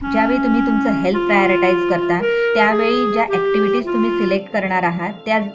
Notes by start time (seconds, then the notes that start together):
0.01 C#4
1.11 F4
2.19 A#4
2.69 G#4
3.27 G4
3.83 F4